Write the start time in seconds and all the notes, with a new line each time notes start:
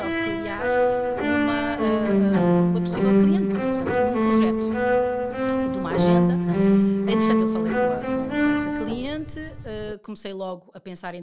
0.00 E4
0.59 B3
1.20 D4
1.78 A3
2.05 G3
2.34 F3
2.97 G3
3.56 C4
3.88 B3
4.14 A3
4.73 B3
5.32 C4
5.95 F3
6.52 G3
7.10 A3
7.72 B3
8.01 C4
8.30 D4